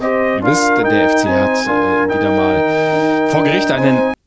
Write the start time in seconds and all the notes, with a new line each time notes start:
0.00 C4 G4 C5 D#5
0.41 D4 F4 A#4 F5
0.81 D#4 G5
1.25 C4 C5 G#5
1.65 D4 F4 A#4
2.08 D#4 G5
2.52 D#3
2.92 D#4
3.31 D4
3.74 C4 C5 G#5